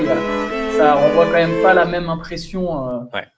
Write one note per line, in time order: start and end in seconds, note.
0.00 0.48 G#3
0.00 0.23 E4
0.00 0.49 B4
0.00 0.94 E5
0.26 0.49 D4
0.49 0.95 A3
0.49 0.96 C4
0.49 0.94 A4
0.94 1.41 G#3
0.94 1.19 B3
0.94 1.41 B4
0.94 1.41 D5
1.19 1.89 E4
1.42 1.90 A3
1.42 1.91 A4
1.42 1.88 C5